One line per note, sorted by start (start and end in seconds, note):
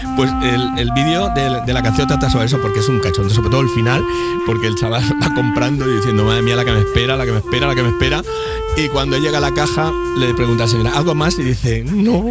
0.00 0.82 C4
0.85 1.67 A#3
1.67 2.49 C4
2.49 3.31 G4
3.32 4.96 F4
4.97 5.76 D4
5.76 7.41 G4
7.43 8.22 F4
8.22 9.04 A4
9.04 11.50 F4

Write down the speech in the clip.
Pues el, el vídeo de, de la canción trata sobre eso, porque es un cachondo, sobre todo el final, porque el chaval va comprando y diciendo, madre mía, la que me espera, la que me espera, la que me espera. Y cuando llega a la caja, le pregunta a la señora, ¿algo más? Y dice, no,